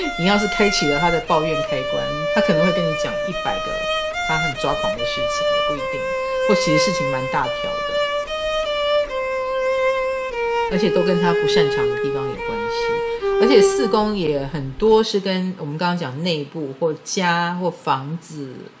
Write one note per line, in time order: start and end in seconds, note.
0.00 1.23 F5
1.27 1.67 D#5
1.67 3.31 D5
3.31 4.13 D#5
4.13 4.54 F5
4.54 4.95 D#5
4.98 5.77 D5
5.77 7.41 C5
7.43 8.26 D5
8.26 8.65 D#5
8.65 9.06 D5
9.09 10.31 C5
10.31 10.71 A#4
10.71 12.35 G#4
12.37 13.19 A#4
13.19 14.01 G4